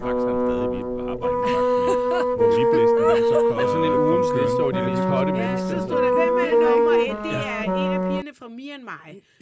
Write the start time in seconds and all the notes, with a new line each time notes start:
0.00 B2
1.20 B3
2.37 A#3
3.53 B3
4.71 F#3
5.88 B3
6.49 A#3
7.06 G#3
7.65 F#3